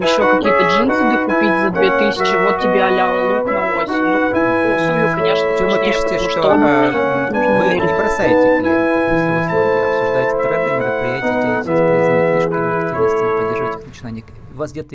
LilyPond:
<<
  \new Staff \with { instrumentName = "trumpet" } { \time 4/4 \tempo 4 = 139 gis''8 fis''8 e''4 fis''4 gis''4 | fis''4 e''4 dis''2 | e''4 fis''4 gis''2 | e''2. fis''4~ |
fis''4 gis''4 a''2 | gis''2 a''2 | e''4 fis''2 e''4~ | e''4 b'4 cis''2 | }
  \new Staff \with { instrumentName = "horn" } { \time 4/4 b'4 cis''4 b'2 | cis''4 ais'4 b'2~ | b'8 ais'8 b'2. | cis''2. a'4 |
cis''4 b'4 a'4 b'4~ | b'2 c''2~ | c''2 b'8 a'8 gis'4~ | gis'2 a'2 | }
  \new Staff \with { instrumentName = "trombone" } { \time 4/4 e'8 fis'8 gis'4 fis'4 e'4 | cis'4 fis'2. | e'4 fis'4 e'2~ | e'2. d'4 |
cis'4 d'4 e'4 b4 | e'1~ | e'2 dis'4 b4~ | b4 e'2. | }
  \new Staff \with { instrumentName = "tuba" } { \time 4/4 e'8 dis'8 cis'4 dis'4 e'4 | ais4 fis4 b2 | cis'4 dis'4 e'4 e4 | a2. d'4 |
ais4 b4 cis'4 dis'4 | e'4 e4 a2~ | a2 b4 e4~ | e2 a2 | }
>>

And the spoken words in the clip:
еще какие-то джинсы докупить за 2000, вот тебе а лук на осень. Ну, uh-huh. условию, конечно, Чем сложнее, вы пишете, что, что э, вы мерить. не бросаете клиента после услуги, обсуждаете тренды мероприятий, делитесь полезными книжками, активностями, поддерживаете их начинание у вас где-то